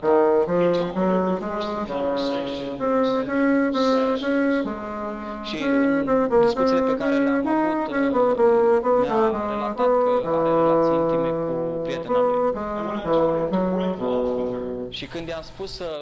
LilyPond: \new Staff \with { instrumentName = "bassoon" } { \time 4/4 \tempo 4 = 129 dis4 f4 fis4 gis4 | cis2 c'4 cis'4 | c'4 cis'4 gis2 | cis'4 c'8 ais8 c'4 cis'4 |
dis'4 cis'8 b8 ais4 b8 a8 | gis4 b4 e2~ | e2 b4 gis4 | e4 fis4 b,2 | }